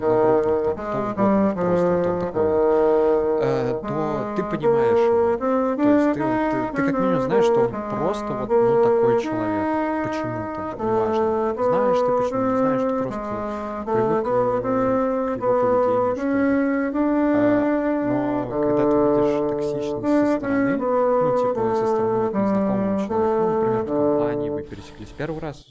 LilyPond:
\new Staff \with { instrumentName = "bassoon" } { \time 4/4 \tempo 4 = 78 dis4 gis8 g8 f4 dis4~ | dis4 gis4 ais4 c'8 d'8 | dis'8. cis'16 c'8 ais8 gis4 ais4 | dis'2 a4 b4 |
c'4 gis4 a8 b8 c'4 | b4 cis'4 d'2 | d2 d'8 cis'8 b4 | a4 g4 a4 d4 | }